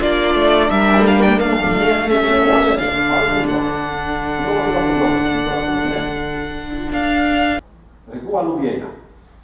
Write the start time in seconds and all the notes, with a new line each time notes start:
0.00 A#3 D4 F4 D5
0.34 A3
0.70 G3 A#4 E5
1.06 F5
1.22 G5
1.40 A3 A4 F5
2.08 C#4 E5
2.77 D3 D4 F5
3.47 F#5
6.92 D4 F5